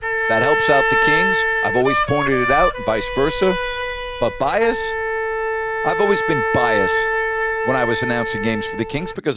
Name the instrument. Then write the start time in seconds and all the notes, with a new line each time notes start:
oboe
0.01 A4
1.84 D5
2.07 C#5
2.30 D5
2.73 B4
4.58 A4